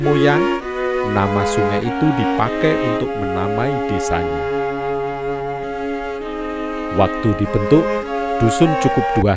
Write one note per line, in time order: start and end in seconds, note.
0.00 0.59 C#4
0.00 0.59 F4
0.00 0.31 G#4
0.00 0.59 C#5
0.31 0.61 A#4
0.59 1.20 B3
0.59 1.20 F#4
0.59 1.83 B4
0.59 1.20 D#5
1.20 1.82 G#3
1.20 1.81 G#4
1.20 1.81 F5
1.82 2.43 A#3
1.82 2.43 C#4
1.82 2.43 A#4
1.82 2.42 F#5
2.42 3.02 C4
2.42 3.01 D#4
2.42 7.43 G#4
2.42 3.03 D#5
3.01 6.20 C#4
3.01 4.23 C#4
3.01 6.21 F5
4.27 5.62 C#3
5.62 6.21 C#4
6.20 7.43 C4
6.20 7.41 D#4
6.20 8.02 D#5
7.43 8.02 G#3
7.43 8.65 G#4
7.43 8.05 C5
8.02 8.61 C#4
8.02 9.22 C#5
8.02 8.64 F5
8.61 8.91 C4
8.61 9.22 A#4
8.61 9.22 G5
8.92 9.22 A#3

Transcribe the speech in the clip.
moyang, nama sungai itu dipakai untuk menamai desanya. Waktu dibentuk, dusun cukup dua